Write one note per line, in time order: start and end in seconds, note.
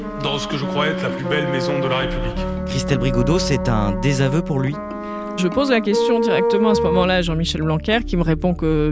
0.00 0.59 G#3
0.61 1.20 F#3
1.22 2.34 F3
2.34 4.70 F#3
4.71 5.88 G#3
5.90 7.04 A#3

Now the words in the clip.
dans ce que je crois être la plus belle maison de la République. Christelle Brigodeau, c'est un désaveu pour lui je pose la question directement à ce moment-là à Jean-Michel Blanquer qui me répond que